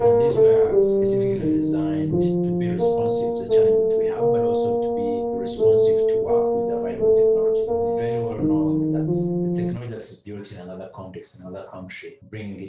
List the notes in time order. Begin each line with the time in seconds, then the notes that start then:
0.00 A#3
0.35 A3
0.71 G3
1.39 D#3
2.12 F3
2.78 A#3
3.48 A3
4.17 A#3
5.58 A3
6.26 A#3
6.99 A3
7.67 A#3
8.38 D#3
9.06 F3